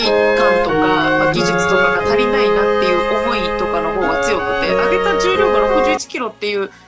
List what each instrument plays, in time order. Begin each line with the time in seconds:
0.00 tuba G#3, trombone D#4, violin C5, oboe G#5
0.35 trombone F4
0.67 tuba D#3, trombone F#4, violin A#4, oboe F#5
1.01 violin C5
1.31 tuba F3, trombone G#4, violin C#5, oboe F5
1.69 tuba F#3
1.99 tuba G#3, violin C5, oboe D#5
4.00 tuba C#4, violin C#5, oboe F5
4.38 oboe F#5
4.65 tuba F#3, trombone A#4, oboe D#5
5.32 tuba G#3, trombone G#4, violin C5
5.69 trombone F#4